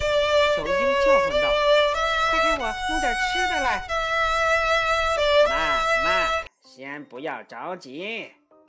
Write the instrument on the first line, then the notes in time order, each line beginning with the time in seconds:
violin
0.00 D5
0.66 C#5
1.30 D5
1.94 E5
2.59 F#5
3.88 E5
5.17 D5
5.46 E5